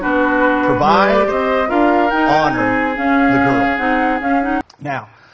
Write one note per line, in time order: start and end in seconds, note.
0.00 0.81 B3
0.00 0.84 D4
0.00 0.85 F#4
0.00 0.85 B4
0.81 1.23 G3
0.81 1.67 G4
0.81 1.26 B4
0.87 1.29 D5
1.26 1.70 C4
1.26 1.68 C5
1.26 1.69 D#5
1.67 2.11 D4
1.67 2.09 F4
1.67 2.52 A#4
1.67 2.10 F5
2.10 2.53 D#4
2.10 2.95 D#4
2.10 2.52 G5
2.52 2.97 C4
2.52 4.61 G#4
2.52 2.94 G#5
2.95 3.78 C#4
2.95 3.77 F5
3.77 4.20 C4
3.77 4.20 D#4
3.77 4.19 F#5
4.20 4.61 C#4
4.20 4.42 C#4
4.20 4.42 F5
4.42 4.61 D#4
4.42 4.61 F#5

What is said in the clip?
Provide, honor the girl. Now,